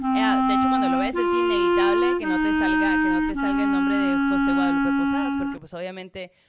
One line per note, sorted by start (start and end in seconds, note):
0.00 1.11 C4
1.13 2.21 F4
2.21 3.32 D#4
3.33 5.56 C#4